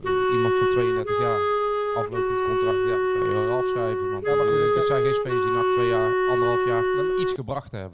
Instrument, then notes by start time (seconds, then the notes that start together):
clarinet
0.03 F#4
1.04 G#4
2.11 F#4
4.22 G#4
5.26 F#4